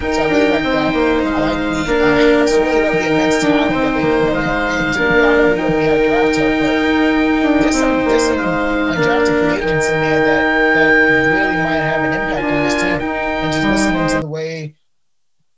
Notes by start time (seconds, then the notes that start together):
0.00 D#4 A#4 G5
0.28 D4
0.63 C4 C5
0.93 A#3
1.23 G#3 F5
1.86 A#3 D4 A#4
2.45 D#3 D#4 G5
3.09 D#4
3.40 D4
3.71 C4 C5
4.01 A#3
4.32 G#3 F5
4.96 A#3 D4 A#4
5.55 D#3 D#4 G5
6.81 D#4
7.42 D4
7.72 C4 C5
8.04 A#3
8.37 G#3 F5
8.95 A#3 D4 A#4
9.58 D#3 D#4 G5
11.76 D#4
12.36 D4 F4 G#5
12.99 D#4 G5
13.61 G3
13.93 G#3 C5